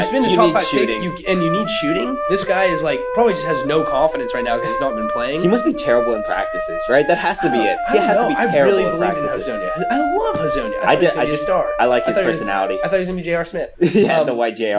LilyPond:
\new Staff \with { instrumentName = "flute" } { \time 4/4 \tempo 4 = 147 a'4 c''2 d''4 | e''4 d''4 c''4 b'4 | c''4 d''4 b'4 c''4 | d''4 dis''4 d''4 dis''4~ |
dis''4 gis''4 g''4 f''4 | g''4 dis''4 d''4 dis''4 | f''4 d''4 c''4 d''4~ | d''4 e''4 cis''4 d''4 | }